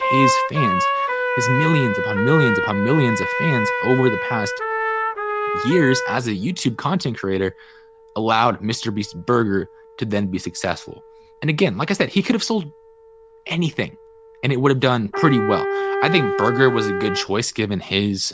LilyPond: \new Staff \with { instrumentName = "trumpet" } { \time 4/4 \tempo 4 = 111 c''4 cis''4 b'2 | ais'4 b'2.~ | b'8 a'4 gis'4 b'4 a'8~ | a'1~ |
a'1~ | a'1~ | a'1 | g'1 | }